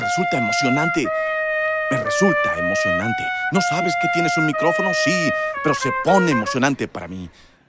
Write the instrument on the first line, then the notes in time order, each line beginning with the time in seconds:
trumpet
0.00 F5
1.04 D#5
2.04 D5
2.54 D#5
3.01 F#5
3.54 F5
4.52 D#5
5.53 C#5
5.81 C5
6.07 A#4
6.30 C5
6.44 C#5